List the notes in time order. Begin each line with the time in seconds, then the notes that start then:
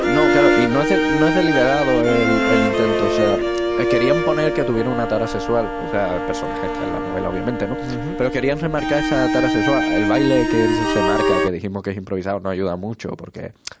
0.00 D4 F4 A#4 F5
0.69 D#4 G5
2.03 A3 C4 C5 F5
2.71 F4 D#5
3.40 A#3 A#4 D5
4.73 D4 F5
8.77 D#4 G5
10.14 A#5
10.46 F4
10.81 G4 D#5
11.17 C#5